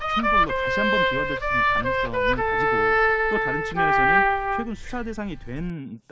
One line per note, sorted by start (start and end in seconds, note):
0.00 0.23 D#5
0.23 0.46 D5
0.48 1.40 C5
1.40 1.83 D5
1.83 2.07 C5
2.12 2.36 B4
2.37 3.75 A4
3.75 4.69 G4